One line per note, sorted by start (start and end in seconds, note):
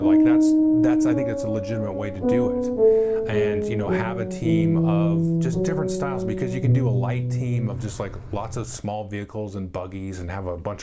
0.00 1.10 D#4
1.10 2.21 C#4
2.22 2.76 B3
2.76 3.30 A3
3.30 3.85 G#3
3.87 4.41 F#3
4.41 5.53 E3
5.53 6.63 F#3
6.63 7.74 B2